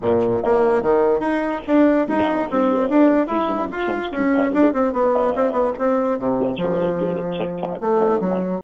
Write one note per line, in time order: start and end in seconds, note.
0.01 0.42 A#2
0.44 0.82 A#3
0.82 1.19 D#3
1.19 1.60 D#4
1.66 2.07 D4
2.08 2.49 D#4
2.50 2.89 C4
2.89 3.27 D4
3.27 3.68 E4
3.71 4.11 F4
4.11 4.52 C#4
4.53 4.73 D4
4.73 4.92 C4
4.92 5.33 B3
5.35 5.52 C4
5.52 5.72 B3
5.78 6.18 C4
6.18 6.57 C3
6.57 7.80 F3
7.80 8.20 A3
8.20 8.61 F#3